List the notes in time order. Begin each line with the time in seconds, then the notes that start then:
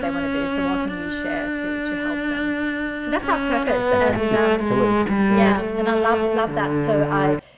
0.00 C#4
0.88 D4
3.23 C#4
3.66 B3
4.15 A3
4.59 G#3
5.09 G3
5.56 A3
6.47 D3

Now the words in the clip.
they want to do so what can you share to to help them so that's our purpose Fantastic and um, pillars. yeah and i love love that so i